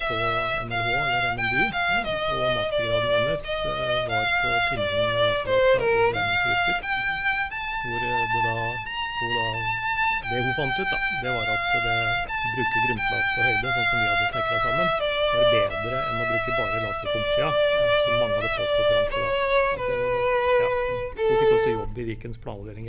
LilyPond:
\new Staff \with { instrumentName = "violin" } { \time 4/4 \tempo 4 = 88 e''4 f''4 g''8 f''8 dis''4 | d''4 dis''4 f''4 d''4 | c''8 ais'8 f''4 g''4 a''4~ | a''4 ais''4 a''4 g''4~ |
g''8 f''4. a''4 g''4 | f''4 e''4 d''4 e''4~ | e''4 d''2 e''16 d''8. | cis''4 b'2 a'4 | }